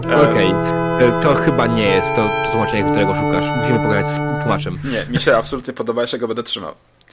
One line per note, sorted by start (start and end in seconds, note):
0.00 1.82 E3
0.00 2.74 E4
0.00 1.83 G#4
0.00 1.84 B4
1.83 2.74 C#3
1.83 4.55 A4
1.83 2.75 G5
2.76 4.58 D3
2.76 4.62 D4
2.76 4.60 F#5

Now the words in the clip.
E, Okej. E, To chyba nie jest to, to tłumaczenie, którego szukasz. Musimy pogadać z tłumaczem. Nie, mi się absolutnie podoba, ja się go będę trzymał.